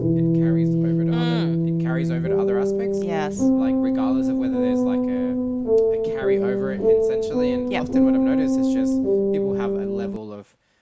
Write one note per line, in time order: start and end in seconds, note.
0.00 2.24 E3
2.24 3.38 G3
3.39 4.52 C4
4.52 5.65 B3
5.65 6.21 A3
6.21 6.78 G3
6.81 7.32 A3
7.32 7.89 B3
7.92 9.03 C4
9.03 10.16 G3